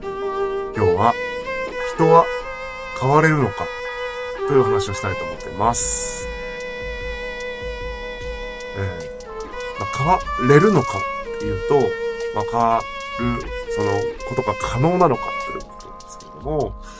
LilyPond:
\new Staff \with { instrumentName = "viola" } { \time 4/4 \tempo 4 = 123 g'4. a'8 b'4 c''8 b'8 | a'8 b'8 c''2 b'4~ | b'4 g'4 c''4 b'4~ | b'1~ |
b'2. a'8 b'8 | cis''4 d''4 cis''4 ais'4~ | ais'2 cis''4. b'8 | ais'4 c''2 cis''4 | }